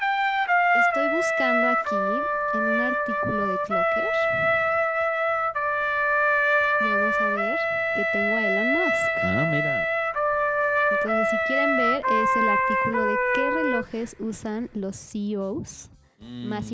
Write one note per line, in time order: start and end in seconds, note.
0.00 0.46 G5
0.47 0.92 F5
0.92 1.84 E5
1.85 3.69 D5
3.69 5.54 E5
5.54 7.36 D5
7.36 10.13 E5
10.15 11.07 D5
11.07 12.00 E5
12.03 12.93 C5
12.93 13.85 B4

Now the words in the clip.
Estoy buscando aquí en un artículo de Clocker. Y vamos a ver que tengo a Elon Musk. Ah, mira. Entonces, si quieren ver, es el artículo de qué relojes usan los CEOs más Mm,